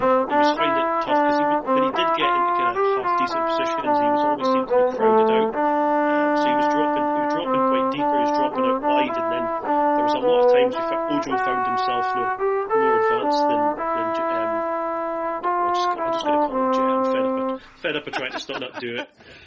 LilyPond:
\new Staff \with { instrumentName = "trombone" } { \time 4/4 \tempo 4 = 109 c'8 d'8 e'4 d'4 c'8 e'8 | f'4 g'8 f'8 e'4 d'4 | c'8 b8 a4 d'2~ | d'4. c'4 d'4 c'8 |
d'8 e'4 d'4 b4 e'8~ | e'8 fis'2 g'8 a'4 | d'4 e'2. | f'4 e'8 d'8 c'2 | }